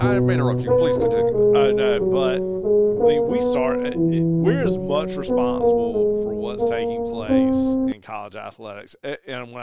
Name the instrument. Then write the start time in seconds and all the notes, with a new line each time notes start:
tuba
0.00 B2
0.67 B3
1.00 A#3
1.32 G#3
1.99 F#3
2.63 G#3
2.99 A#3
3.28 B3
3.94 E3
4.63 F#3
5.28 B3
5.60 A#3
5.92 G#3
6.58 A#3
7.28 C4